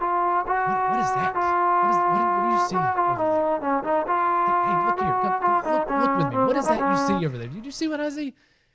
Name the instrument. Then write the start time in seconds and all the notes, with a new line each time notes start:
trombone
0.00 F4
0.47 F#4
1.34 F4
2.73 F#4
2.96 F4
3.17 D#4
3.60 C#4
3.83 D#4
4.07 F4
4.97 F#4
5.41 F4
5.64 D#4
5.88 C#4
6.32 C4
6.52 C#4
6.64 D#4
6.78 C#4